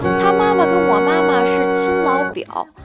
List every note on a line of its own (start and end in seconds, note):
0.00 2.34 F#3
0.00 2.33 C#4
0.00 2.33 A#4
0.00 2.34 F#5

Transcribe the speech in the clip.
她妈妈跟我妈妈是亲老表，